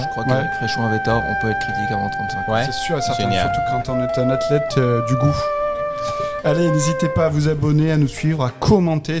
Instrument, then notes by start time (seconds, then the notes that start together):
flute
0.00 G5
2.97 F5
3.85 E5
4.71 D5
6.43 C5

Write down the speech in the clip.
Je crois Ouais. qu'avec Fréchon avait tort, on peut être critique avant 35 ans. Ouais. C'est sûr et certain, génial. surtout quand on est un athlète euh, du goût. Allez, n'hésitez pas à vous abonner, à nous suivre, à commenter.